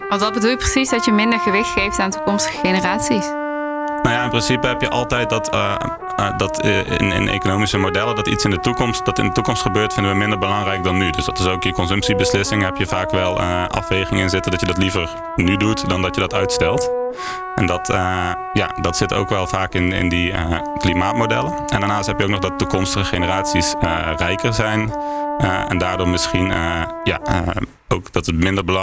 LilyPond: \new Staff \with { instrumentName = "trombone" } { \time 4/4 \tempo 4 = 70 g'4 f'4. dis'8 d'4~ | d'2 dis'8 e'8 fis'8 dis'8 | e'8 fis'8 gis'4 fis'2~ | fis'2 b8 cis'8 dis'4 |
e'2 cis'4 b4 | fis'2. e'4 | d'2 cis'4 d'4 | e'4 d'4 e'4.~ e'16 d'16 | }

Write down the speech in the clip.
Want wat bedoel je precies dat je minder gewicht geeft aan toekomstige generaties? Nou ja, in principe heb je altijd dat, uh, uh, dat in, in, economische modellen dat iets in de toekomst, dat in de toekomst gebeurt, vinden we minder belangrijk dan nu. Dus dat is ook je consumptiebeslissing. Heb je vaak wel afwegingen in zitten dat je dat liever nu doet dan dat je dat uitstelt. En dat, ja, dat zit ook wel vaak in, in die klimaatmodellen. En daarnaast heb je ook nog dat toekomstige generaties rijker zijn. en daardoor misschien ja, ook dat, het minder